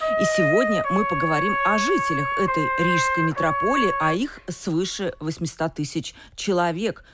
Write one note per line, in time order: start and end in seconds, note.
0.00 0.83 D#5
0.83 2.47 C#5
2.47 3.30 C5
3.35 4.19 C#5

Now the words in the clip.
И сегодня мы поговорим о жителях этой Рижской метрополии, а их свыше 800 тысяч человек.